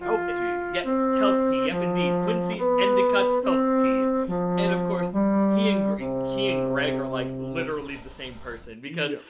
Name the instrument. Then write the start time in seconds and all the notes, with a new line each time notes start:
bassoon
0.00 F4
0.84 C4
1.71 F3
2.57 B3
3.42 C4
4.27 F3
5.12 G3
5.98 C3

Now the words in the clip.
Health It- tea. Yeah, health tea. Yep, indeed. Quincy Endicott's health tea. And of course, he and he and Greg are like literally the same person because Yeah.